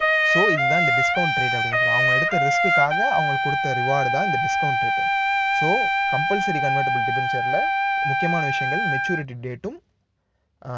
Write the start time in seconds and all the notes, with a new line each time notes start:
0.00 D#5
0.57 F5
1.15 G5
1.72 D#5
2.30 F5
2.90 G5